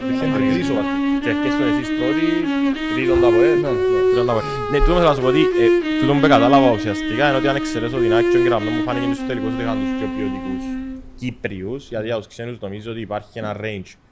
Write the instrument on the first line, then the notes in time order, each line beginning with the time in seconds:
viola
0.00 C4
0.60 C#4
1.21 D4
1.82 D#4
2.42 C#4
2.75 D#4
3.02 F4
3.65 F#4
4.28 G#4
5.21 F#4
5.51 F4
5.81 D#4
6.11 C#4
6.71 D#4
7.95 F4
8.57 D#4
8.88 C#4
9.16 C4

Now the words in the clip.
Υπήρχε Μια- τριπλή ναι. ισοβαθμία. Και έρχεστε εσείς πρώτοι, τρίτον το ΑΠΟΕΛ. Ναι. Ναι. Τρίτον το ΑΠΟΕΛ. Ναι, τούτο θέλω να σου πω ότι ε, τούτο που κατάλαβα ουσιαστικά είναι ότι αν εξαιρέσω την Άκη και τον Κεραμνό που φάνηκε και στους τελικούς ότι είχαν τους πιο ποιοτικούς Κύπριους, γιατί για τους ξένους νομίζω ότι υπάρχει ένα range